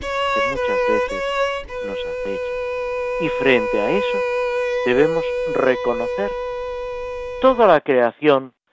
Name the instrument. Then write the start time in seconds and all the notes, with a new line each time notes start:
violin
0.02 C#5
0.55 B4
1.08 C#5
1.68 B4